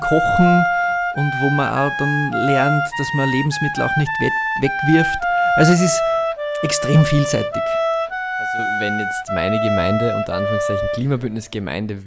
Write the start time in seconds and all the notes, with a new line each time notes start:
0.00 F5
1.14 G5
1.74 G#5
2.31 F5
2.90 A#5
3.49 G#5
3.74 G5
4.05 A5
4.63 G5
5.19 F5
5.77 E5
6.36 D5
7.51 E5
8.09 F#5
9.27 E5
10.28 D5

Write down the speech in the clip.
kochen und wo man auch dann lernt, dass man Lebensmittel auch nicht wegwirft. Also es ist extrem vielseitig. Also wenn jetzt meine Gemeinde unter Anführungszeichen Klimabündnisgemeinde